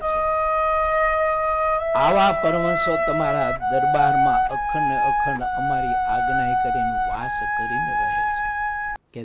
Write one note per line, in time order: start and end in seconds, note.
0.00 1.79 D#5
1.79 3.58 E5
3.59 4.48 F#5
4.49 5.38 G#5
5.38 7.17 F#5
7.18 8.96 G#5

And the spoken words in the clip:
છે. આવા પરમંશો તમારા દરબારમાં અખંડ અખંડ અમારી આજ્ઞા કરીને વાસ કરીને રહે છે. કે